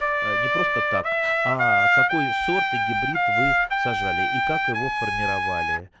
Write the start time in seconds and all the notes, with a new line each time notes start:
0.00 D5
1.04 E5
1.58 F5
2.09 G5
3.14 F5
3.70 G5
4.73 G#5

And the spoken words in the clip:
э, не просто так, а какой сорт и гибрид вы сажали и как его формировали.